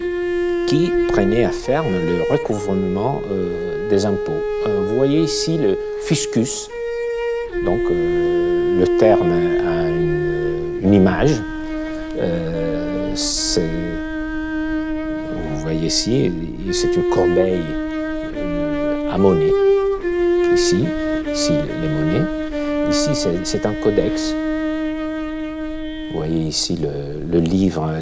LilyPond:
\new Staff \with { instrumentName = "viola" } { \time 4/4 \tempo 4 = 72 f'2 ais'4 gis'4~ | gis'1 | ais'4 f'2.~ | f'4 dis'2 d'4 |
dis'1 | f'4 dis'4 d'4 g'4 | f'4 dis'8 d'8 dis'4 d'4 | dis'1 | }